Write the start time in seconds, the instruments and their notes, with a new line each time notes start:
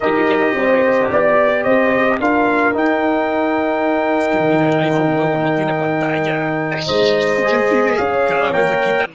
0.00 tuba D#4, trombone G4, horn A#4, trumpet D#5
0.53 tuba C4, horn C5
1.10 tuba B3, horn D5, trumpet D5
1.63 tuba C4, horn C5, trumpet D#5
2.19 tuba D4, trombone F4, horn A#4, trumpet F5
2.73 trombone D#4, tuba D#4, trumpet G5
4.39 tuba D#3
6.85 tuba G#3, horn C5, trumpet D#5
7.43 trombone G#4
7.96 tuba C#4, horn C#5, trumpet F5
8.52 tuba A#3, trombone A#4, trumpet G5